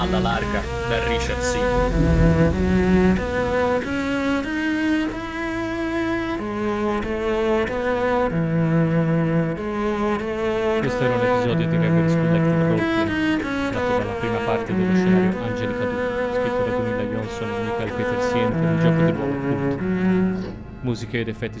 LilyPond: \new Staff \with { instrumentName = "cello" } { \time 4/4 \tempo 4 = 94 fis8 gis8 ais4 b4 e4 | fis4 b4 cis'4 dis'4 | e'2 gis4 a4 | b4 e2 gis4 |
a4 b4 e2 | e'8 dis'8 cis'8 b8 ais4 fis4 | b2. ais4 | b4 e4 cis4 fis4 | }